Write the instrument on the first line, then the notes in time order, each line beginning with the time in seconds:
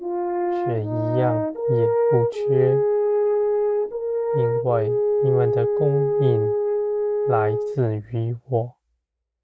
horn
0.00 F4
0.76 D#4
1.55 A#4
2.33 G#4
3.91 A#4
4.66 G#4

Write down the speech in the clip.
却一样也不缺，因为你们的供应来自于我，